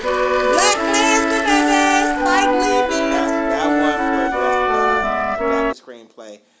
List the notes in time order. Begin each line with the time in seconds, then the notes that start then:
0.00 B3 F#4 B4 D5
0.72 C#4 E4 A4 E5
1.44 D4 F#5
2.15 B3 B4 G5
2.51 F#5
2.85 C#4 E4 E5
3.24 A4
3.58 D4 F#5
3.94 C#4 E4
4.31 B3 F#4 D5
4.67 A3
5.00 G#3 B3 E5
5.37 A#3 C#4 C#5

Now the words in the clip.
Black Klansman, baby. Spike Lee, bitch. that that one for best uh, adapted screenplay.